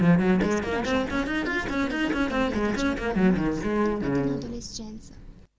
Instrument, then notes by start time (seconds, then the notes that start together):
cello
0.00 F3
0.19 F#3
0.42 G#3
0.63 A#3
0.85 C4
1.10 C#4
1.26 D#4
1.46 F4
1.69 C#4
1.90 D#4
2.13 C#4
2.30 C4
2.54 G#3
2.76 C#4
2.98 A#3
3.15 F#3
3.37 D#3
3.63 G#3
4.01 C#3